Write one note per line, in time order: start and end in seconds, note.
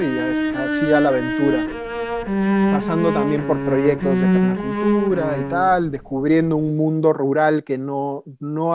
0.00 0.53 D#4
0.53 1.10 D4
1.10 1.67 D#4
1.71 2.26 A#3
2.26 2.80 G3
2.80 3.37 G#3
3.41 3.98 C#3
4.01 4.55 F#3
4.55 5.10 G#3
5.10 5.67 C#3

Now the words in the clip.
Y así a la aventura pasando también por proyectos de permacultura y tal, descubriendo un mundo rural que no, no